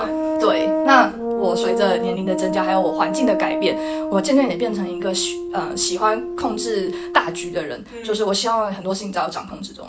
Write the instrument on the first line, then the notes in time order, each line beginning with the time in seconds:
horn
0.00 D#4
1.09 A#3
2.19 D#4
4.37 F4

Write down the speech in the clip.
嗯、对，对。那我随着年龄的增加，还有我环境的改变，我渐渐也变成一个喜呃喜欢控制大局的人，嗯、就是我希望很多事情在我掌控之中。